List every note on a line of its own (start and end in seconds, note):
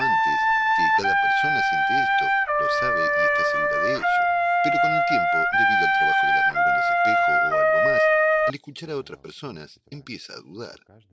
0.00 1.00 A5
1.02 2.47 G5
2.47 3.97 D5
4.01 5.51 F5
5.51 6.51 G5
6.54 7.50 F5
7.50 8.50 D#5